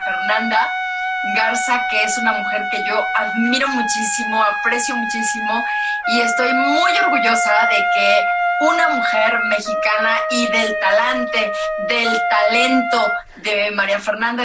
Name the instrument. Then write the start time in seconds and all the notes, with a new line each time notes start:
trumpet
0.00 F#5
3.64 G#5
6.03 F5
9.65 D#5
12.03 F5